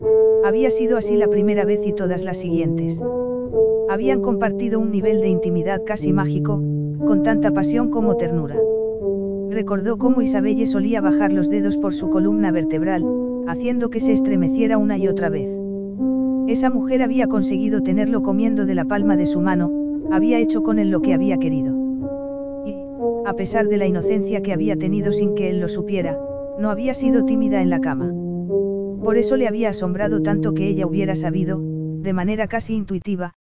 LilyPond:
\new Staff \with { instrumentName = "tuba" } { \time 4/4 \tempo 4 = 60 a4 gis4 fis8 e8 b8 a8 | g4 a4 d4 d'4 | ais8 a8 g4 c'4 d'4 | dis'4 b4 c'4 g4 |
c'2. d'4 | dis'4 c'4 cis'4 ais8 gis8 | g8 dis8 gis4 cis'4 c'4 | f8 g8 gis4 dis2 | }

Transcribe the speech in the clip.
Había sido así la primera vez y todas las siguientes. Habían compartido un nivel de intimidad casi mágico, con tanta pasión como ternura. Recordó cómo Isabelle solía bajar los dedos por su columna vertebral, haciendo que se estremeciera una y otra vez. Esa mujer había conseguido tenerlo comiendo de la palma de su mano, había hecho con él lo que había querido. Y, a pesar de la inocencia que había tenido sin que él lo supiera, no había sido tímida en la cama. Por eso le había asombrado tanto que ella hubiera sabido, de manera casi intuitiva,